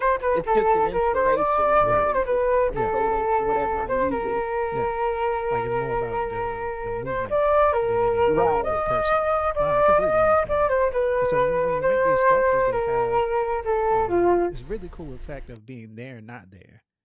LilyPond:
\new Staff \with { instrumentName = "flute" } { \time 4/4 \tempo 4 = 132 c''8 b'8 a'4 ais'8 c''8 d''4~ | d''8. c''16 b'4 a'2~ | a'8 c''8 ais'2.~ | ais'2.~ ais'8 c''8 |
d''4 ais'2 dis''4~ | dis''4 d''4 dis''4 d''8 c''8 | b'2 c''2 | ais'2 a'4 f'4 | }